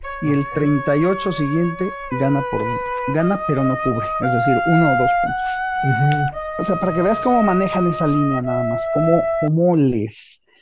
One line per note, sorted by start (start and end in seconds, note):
0.03 2.10 C#5
2.10 3.15 B4
3.17 4.22 D#5
4.22 5.25 F5
5.25 6.31 F#5
6.32 8.42 D#5
8.43 9.48 E5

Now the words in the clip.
y el 38 siguiente gana por gana pero no cubre, es decir, uno o dos puntos. O sea, para que veas cómo manejan esa línea nada más, cómo, cómo les,